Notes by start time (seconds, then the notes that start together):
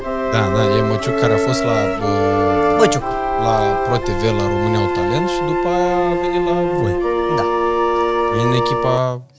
0.00 C4 G4 C5 E5
0.98 C#4 A4 E5
1.52 A#4
1.97 D4 A4 D5 F5
3.00 E4 G4 C5 G5
4.00 F4 A5
6.01 F3
7.00 A#3 D5 A#5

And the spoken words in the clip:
Da, da, e Măciuc care a fost la, bă, Măciucă. la ProTV, la România au talent și după aia a venit la voi. Da. În echipa